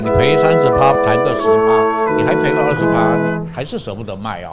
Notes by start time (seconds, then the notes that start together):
0.00 G#3 B3 E4 E5
0.72 D5
1.39 A3 C#5
2.06 D#3 F#4 B4
2.76 E3 G#3 E4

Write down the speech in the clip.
你赔三十趴，谈个十趴，你还赔了二十趴，你还是舍不得卖啊！